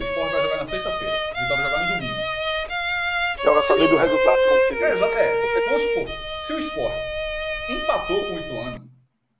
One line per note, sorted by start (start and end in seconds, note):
0.00 0.66 C#5
0.68 1.33 D#5
1.33 2.00 F5
2.00 2.67 D#5
2.69 3.36 F5
3.37 4.04 C#5
4.04 4.70 C5
4.70 6.05 A#4
6.06 8.76 D#5